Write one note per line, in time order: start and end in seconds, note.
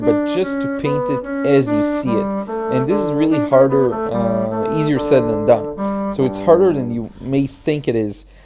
0.00 0.41 D4
0.41 0.82 C#4
0.83 1.22 B3
1.22 1.63 C#4
1.65 2.05 D4
2.05 2.46 G3
2.46 2.87 A3
2.87 3.28 D3
3.30 3.50 D4
3.50 3.68 C#4
3.68 3.89 B3
3.90 4.11 A3
4.12 4.49 G3
4.49 4.90 A3
4.93 5.75 D3
5.76 6.16 G3
6.16 6.98 G2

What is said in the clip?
but just to paint it as you see it. And this is really harder, uh, easier said than done. So it's harder than you may think it is.